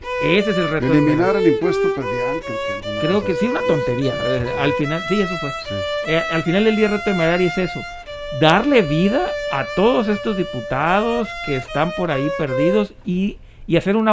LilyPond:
\new Staff \with { instrumentName = "violin" } { \time 4/4 \tempo 4 = 149 b'4 d''4 b'4 a'4 | g'4 b'4 cis''4 d''4 | b'2 d''4 b'4 | e''2 d''4 e''4 |
f''1 | d''1~ | d''2. dis''4 | f''4 dis''4 cis''4 c''4 | }